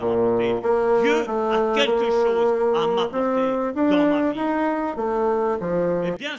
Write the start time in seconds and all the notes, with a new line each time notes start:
0.00 A#2
0.62 A#3
1.27 A3
1.85 A#3
3.12 C4
3.74 D4
4.35 D#4
4.96 A3
5.60 F3